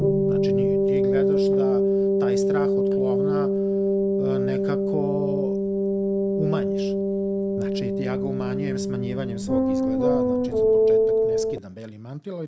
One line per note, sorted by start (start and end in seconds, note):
0.00 9.47 G3
9.47 9.98 C4
9.98 10.51 B3
10.51 11.56 A3